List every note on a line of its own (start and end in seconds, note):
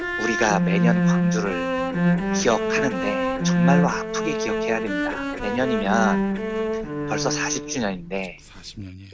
0.00 0.49 F4
0.49 1.46 F3
1.47 1.94 C4
1.94 2.18 F3
2.19 2.43 G3
2.44 2.91 A3
2.91 3.40 C4
3.40 3.88 F3
3.90 4.87 A3
4.87 5.11 D4
5.13 5.37 C#4
5.38 5.60 B3
5.60 5.85 A3
5.87 6.35 G3
6.37 6.83 A3
6.83 7.81 D3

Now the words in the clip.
우리가 매년 광주를 기억하는데 정말로 아프게 기억해야 됩니다. 내년이면 벌써 40주년인데 40년이